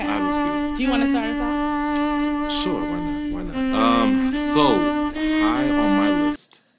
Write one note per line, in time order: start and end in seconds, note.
0.01 0.82 D4
0.82 1.21 C#4
1.21 3.52 D4
3.52 4.32 C4
4.32 5.13 D4
5.15 5.54 D#4
5.54 6.34 D4